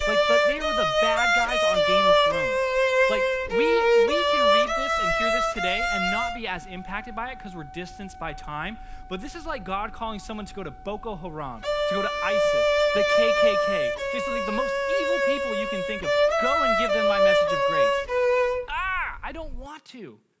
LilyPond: \new Staff \with { instrumentName = "violin" } { \time 4/4 \tempo 4 = 103 d''4 dis''4 f''8 dis''8 d''4 | c''2 ais'4 d''4 | e''4. f''4. fis''4~ | fis''1~ |
fis''1 | d''1 | cis''2.~ cis''8 d''8 | e''4 d''4 cis''4 b'4 | }